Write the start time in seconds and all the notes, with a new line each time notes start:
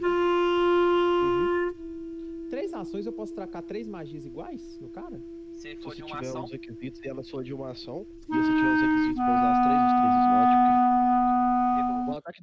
0.00 F4
1.71 E4
8.28 D#4
9.13 B3